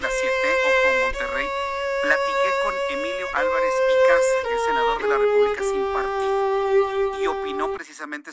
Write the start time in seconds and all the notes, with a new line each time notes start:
0.02 C5
1.13 C#5
3.36 C5
4.43 A#4
5.02 G#4
5.58 G4